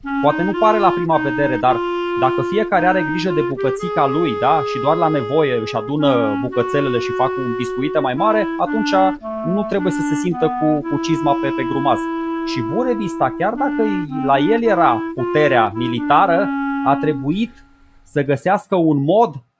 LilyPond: \new Staff \with { instrumentName = "clarinet" } { \time 4/4 \tempo 4 = 111 cis'8 dis'8 f'4 dis'4 f'4~ | f'4 dis'4 f'8 g'8 gis'4~ | gis'2. cis'4 | fis'2. e'4 |
d'4 a4 d'4 b4 | e'1~ | e'4 d'4 c'8 d'8 e'4 | f'4 e'8 d'8 cis'2 | }